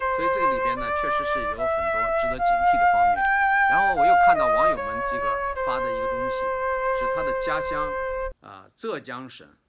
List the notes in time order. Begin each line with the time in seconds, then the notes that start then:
0.00 C5
0.76 D5
1.57 E5
2.38 F5
3.15 G5
3.95 F5
4.35 D#5
4.75 C#5
5.55 C5